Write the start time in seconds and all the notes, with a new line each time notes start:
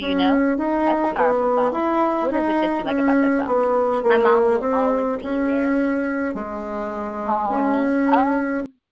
0.00 C#4
0.57 D#4
1.16 B3
1.72 E4
2.31 D#4
2.85 C#4
3.46 B3
4.02 A#3
4.59 C4
5.22 C#4
6.34 G#3
7.48 C#4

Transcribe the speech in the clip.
you know? That's a powerful song. What is it that you like about that song? My mom will always be there. Oh, oh,